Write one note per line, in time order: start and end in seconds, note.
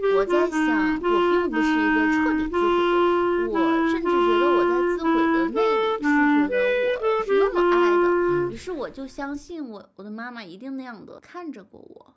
0.00 0.25 G4
0.26 0.48 F4
0.48 0.98 D#4
1.00 1.49 F4
1.49 2.49 D#4
2.50 3.50 F4
3.50 4.00 E4
4.02 5.00 F4
5.00 5.50 E4
5.52 5.99 A4
5.99 6.49 D4
6.49 6.99 B4
7.00 7.25 A4
7.26 7.51 G4
7.51 8.51 F4